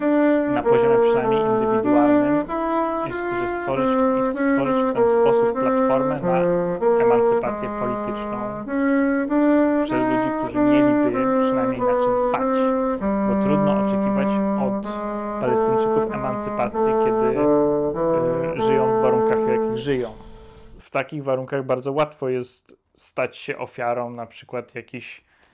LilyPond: \new Staff \with { instrumentName = "bassoon" } { \time 4/4 \tempo 4 = 97 d'4 ais4 a4 d'4 | e'4 f'4 c'4 cis'8 c'8 | ais4 c'4 f4 ais4 | gis2 cis'4 d'4 |
dis'4 d'4 c'4 b4 | c'4 g2. | gis4 a4 gis4 a4 | d4 e4 a2 | }